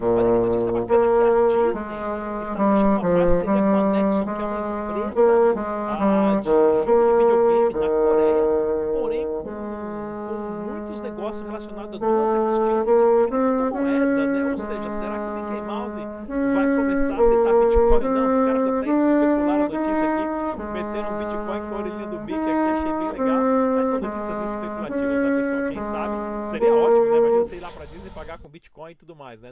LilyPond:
\new Staff \with { instrumentName = "bassoon" } { \time 4/4 \tempo 4 = 70 ais,4 ais4 gis4 g8 f8 | g4 gis4 ais8 gis8 g8 dis8 | ais4 dis2 gis4~ | gis2 a4 ais8 c'8 |
cis'4 gis2 cis'4 | ais4 c'4 d'4 dis'4 | gis2 dis'4 c'4 | gis4 cis'4 gis4 ais4 | }